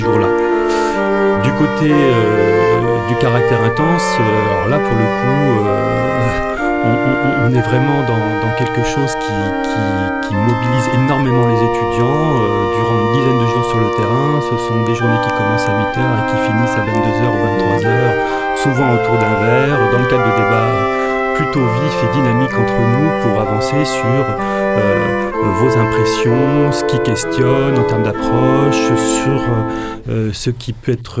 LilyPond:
<<
  \new Staff \with { instrumentName = "trumpet" } { \time 4/4 \tempo 4 = 64 ais'2 c''4 d''4~ | d''2 dis''4 f''4 | g''2. a''4 | ais''1 |
g''2 a''4 g''4 | f''4 g''8 f''8 e''4 d''4~ | d''4 e''4 d''4 c''4 | b'2 a'2 | }
  \new Staff \with { instrumentName = "viola" } { \time 4/4 f'4 g'8 ais'4 a'8 ais'4 | c''4 b'4 c''4 ais'4~ | ais'2. c''4 | d''1~ |
d''4 c''4. ais'4 c''8~ | c''4 d''4. c''4. | b'4 c''4 b'4 a'4~ | a'4 gis'4 e'2 | }
  \new Staff \with { instrumentName = "saxophone" } { \time 4/4 d'2 f'4. g'8 | a'4 g'2 f'4 | dis'1 | f'1 |
d'4 dis'4 f'4 g'4 | a'4 g'2 a'4 | g'2~ g'8 f'8 e'4 | f'4 e'8 d'8 c'2 | }
  \new Staff \with { instrumentName = "bassoon" } { \time 4/4 ais8 a8 g4 f4 ais4 | fis4 g4 c'4 d'4 | dis'2 cis'4 c'4 | ais1 |
b4 c'4 d'4 dis'4 | a4 b4 c'4 f4 | g4 c4 g4 a4 | d4 e4 a,2 | }
>>